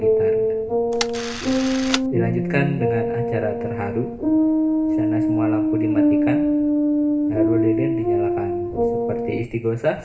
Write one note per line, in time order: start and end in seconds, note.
0.00 0.68 A3
0.68 1.38 A#3
1.44 2.13 C4
2.13 2.79 F3
2.79 4.18 A#3
4.22 5.93 D#4
5.93 7.33 D4
7.35 8.03 E4
8.03 8.73 F4
8.75 9.44 A#3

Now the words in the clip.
gitar ya. Dilanjutkan dengan acara terharu. Sana semua lampu dimatikan, lalu lilin dinyalakan. Seperti istighosa